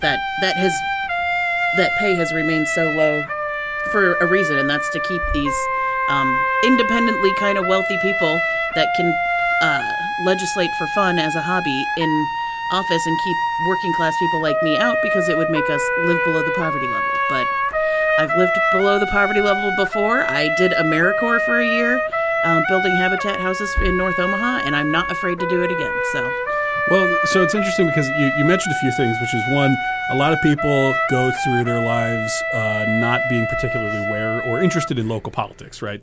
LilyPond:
\new Staff \with { instrumentName = "trumpet" } { \time 4/4 \tempo 4 = 55 g''4 f''4 e''4 d''4~ | d''4 c''2 e''4 | f''4 gis''2 ais''4~ | ais''4~ ais''16 dis''4 b'4 cis''8.~ |
cis''16 dis''8 e''8 fis''4 e''4 dis''8.~ | dis''16 e''8 fis''8 cis''2 b'8.~ | b'16 d''4 e''4 fis''4.~ fis''16 | e''8 fis''16 g''16 e''2. | }